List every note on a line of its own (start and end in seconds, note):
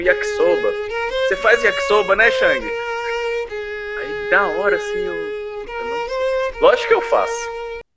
0.04 0.89 G#4
0.89 1.10 A#4
1.10 1.31 C5
1.31 2.18 C#5
2.20 2.59 C5
2.59 3.46 A#4
3.49 5.66 G#4
5.66 6.08 A#4
6.08 6.52 C5
6.53 7.81 A#4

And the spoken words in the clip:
yakisoba. Você faz yakisoba, né, Shang? Aí, na hora, assim, eu... Puta, não sei. Lógico que eu faço.